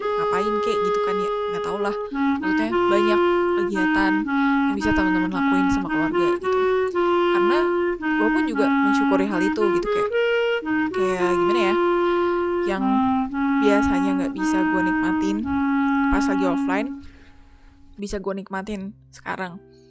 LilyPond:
\new Staff \with { instrumentName = "clarinet" } { \time 4/4 \tempo 4 = 113 gis'1 | cis'8 dis'8 f'2 dis'4 | cis'4 dis'4 cis'4 dis'8 f'8 | fis'4 f'2 dis'4 |
cis'4. dis'8 f'8 gis'8 ais'4 | dis'8 fis'8 f'2. | c'4 cis'2 dis'4~ | dis'4 cis'2. | }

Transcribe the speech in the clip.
ngapain kek gitu kan ya nggak tau lah. Maksudnya banyak kegiatan yang bisa teman-teman lakuin sama keluarga gitu. Karena gue pun juga mensyukuri hal itu gitu kayak kayak gimana ya yang biasanya nggak bisa gue nikmatin pas lagi offline bisa gue nikmatin sekarang.